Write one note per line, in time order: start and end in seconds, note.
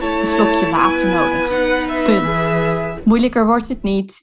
0.00 0.74 A3
0.00 1.49 E4
0.00 0.73 C#5
0.00 0.74 A5
0.73 2.22 B3
0.73 2.96 B4
0.73 1.49 G#5
1.49 2.23 D#4
1.49 1.86 F#5
1.88 2.99 E5
2.22 2.96 E3
2.22 2.97 G#4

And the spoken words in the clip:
een slokje water nodig. Punt. Moeilijker wordt het niet.